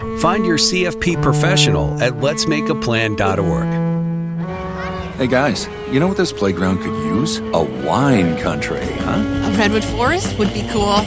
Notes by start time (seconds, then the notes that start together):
0.00 A3
1.13 D3
2.21 A3
3.33 E3
4.41 F#3
5.57 G#3
6.66 A3
7.77 B3
8.90 C#4